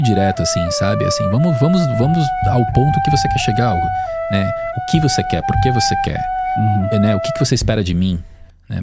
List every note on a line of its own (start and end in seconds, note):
0.00 0.34 F#5
0.35 0.66 E5
0.66 1.34 D5
1.36 2.02 E5
2.02 2.71 F#5
2.71 3.38 G5
3.38 4.06 F#5
4.06 4.72 E5
4.72 5.40 F#5
5.41 6.09 G5
6.12 6.80 F#5
6.80 7.48 E5